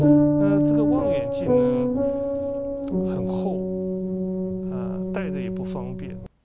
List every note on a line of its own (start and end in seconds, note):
0.00 0.97 D4
0.97 1.46 C#4
1.46 1.94 B3
1.95 2.91 C#4
2.91 6.26 F#3